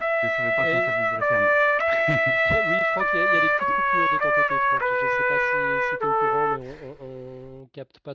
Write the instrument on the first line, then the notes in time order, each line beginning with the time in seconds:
trumpet
0.00 E5
1.20 D5
1.79 E5
2.99 D5
3.59 C#5
4.19 D5
4.49 C#5
4.80 B4
6.00 A4